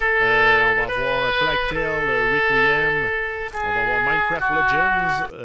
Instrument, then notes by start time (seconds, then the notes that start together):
oboe
0.00 A4
0.87 B4
1.74 A4
3.53 G#4
4.39 F#4